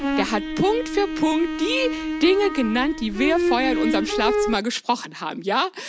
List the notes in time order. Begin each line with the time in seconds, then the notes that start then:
0.00 C#4
0.26 D#4
3.14 F#4
3.34 F4
3.58 D#4
4.07 G#4